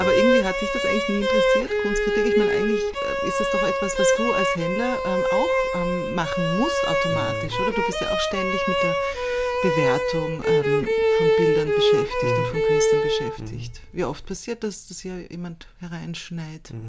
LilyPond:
\new Staff \with { instrumentName = "violin" } { \time 4/4 \tempo 4 = 144 c''4 cis''2 c''4 | gis'2. cis''4~ | cis''4. c''8 cis''4 c''4~ | c''2. cis''4~ |
cis''2 b'8 ais'8 dis''4 | cis''2 b'2~ | b'4 a'8 gis'8 a'2 | gis'4 b'4 a'2 | }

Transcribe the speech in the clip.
Aber irgendwie hat dich das eigentlich nie interessiert, Kunstkritik. Ich meine, eigentlich äh, ist das doch etwas, was du als Händler ähm, auch ähm, machen musst automatisch, mhm. oder? Du bist ja auch ständig mit der Bewertung ähm, von Bildern beschäftigt mhm. und von Künstlern beschäftigt. Mhm. Wie oft passiert das, dass hier jemand hereinschneit mhm.